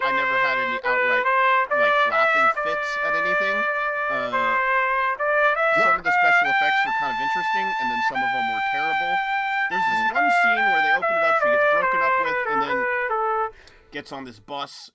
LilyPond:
\new Staff \with { instrumentName = "trumpet" } { \time 4/4 \tempo 4 = 142 c''2 b'4 c''4 | d''4 e''4 d''2~ | d''2~ d''16 c''4.~ c''16~ | c''16 d''4 e''4 f''4 g''8.~ |
g''16 a''2. g''8.~ | g''2. a''4 | f''4 g''4 e''4 d''4 | c''4 b'8 a'8 b'4 a'4 | }